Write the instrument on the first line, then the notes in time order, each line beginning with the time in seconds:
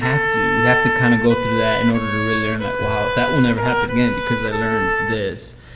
oboe
0.01 A4
1.29 B4
1.93 C#5
2.59 B4
3.56 A#4
3.87 B4
4.50 A4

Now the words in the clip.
have to. You have to kind of go through that in order to really learn, like, wow, that will never happen again because I learned this.